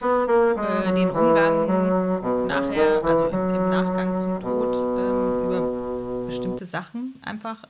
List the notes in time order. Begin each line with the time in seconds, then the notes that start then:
0.01 B3
0.27 A#3
0.56 G#3
0.84 F#3
1.13 E3
1.66 F#3
2.21 B2
2.48 C#3
2.74 D#3
3.01 E3
3.31 F#3
4.41 B2